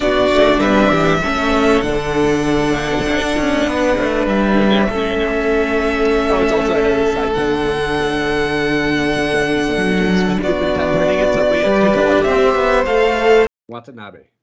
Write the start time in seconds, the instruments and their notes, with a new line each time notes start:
0.00 cello B3, viola D4, violin F#4 D5
0.32 cello A3
0.59 cello G3, violin B4 E5
0.90 cello E3, violin G4
1.23 cello A3, viola C#4, violin A4
1.81 cello D3, viola D4, violin F#5
3.07 cello D4
3.36 cello C#4
3.66 cello B3, violin B4
3.97 cello A3
4.26 cello G3, violin E5
4.89 cello A3, viola C#4, violin A4
7.33 cello D3, viola D4, violin F#5
9.76 cello F#3
10.41 cello B3, violin F#4 D5
11.61 cello G3, viola G4, violin B4
11.95 cello D4
12.23 cello C4, violin C5 E5
12.55 cello B3
12.85 cello A3, viola A4, violin F5